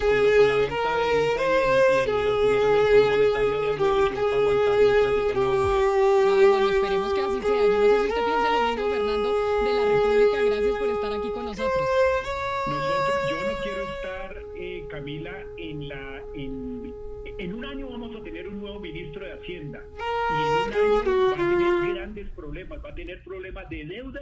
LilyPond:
\new Staff \with { instrumentName = "violin" } { \time 4/4 \tempo 4 = 87 gis'4 ais'4 c''4 gis'4~ | gis'4. g'8 gis'4.~ gis'16 g'16~ | g'2~ g'8. gis'4 ais'16~ | ais'8. gis'2.~ gis'16~ |
gis'8. c''4 cis''2~ cis''16~ | cis''8. gis'2.~ gis'16~ | gis'1~ | gis'4 ais'4 gis'8 fis'8 f'4 | }